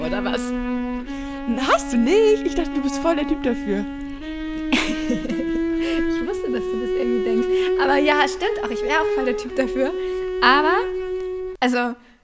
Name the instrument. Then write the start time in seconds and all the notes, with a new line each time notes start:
viola
0.00 B3
1.05 C#4
4.21 D#4
5.30 E4
6.27 F#4
8.40 G#4
9.49 F#4